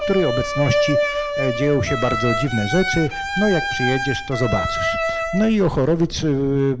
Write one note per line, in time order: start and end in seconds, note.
0.00 1.86 D5
1.86 2.47 E5
2.47 3.08 F#5
3.10 4.31 G5
4.31 5.54 E5